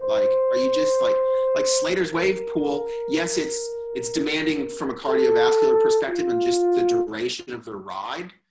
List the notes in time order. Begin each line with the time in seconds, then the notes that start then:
0.00 C5
2.01 A#4
5.04 A4
6.07 F4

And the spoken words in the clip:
Like, are you just like like Slater's wave pool? Yes, it's it's demanding from a cardiovascular perspective and just the duration of the ride.